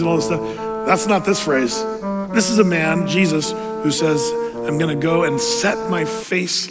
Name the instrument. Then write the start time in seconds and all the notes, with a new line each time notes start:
bassoon
0.00 A2
0.56 A3
1.15 G#3
1.69 A3
2.01 G3
2.27 F#3
2.82 G3
3.40 A3
3.96 A#3
4.51 A#2
5.08 A#3
5.66 A3